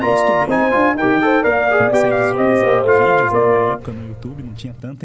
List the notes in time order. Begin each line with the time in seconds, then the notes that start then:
0.00 A#3 F4 D5 A#5
0.47 C4 D#4 C5 G#5
0.71 D4 F4
0.94 D#4 A#4 G5
1.01 G4
1.21 A4 C5
1.42 A#3 A#4 D5 F5
1.70 G#4
1.91 B3 G4 G5
2.10 F5
2.37 C4 C5 D#5
2.62 A#3
2.82 A3 F4 F5
3.30 A#3 A#4 D5